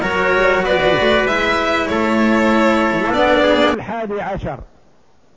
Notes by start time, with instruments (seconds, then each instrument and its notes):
0.00 double bass F#3, cello F#4, trumpet A#4, violin C#5
0.63 double bass B3, trumpet B4, violin D5
1.00 double bass A3
1.25 double bass G#3, cello E4, violin E5
1.87 double bass A3, trumpet A4, violin C#5
3.11 double bass B3, cello D4, violin D5
3.42 trumpet G#4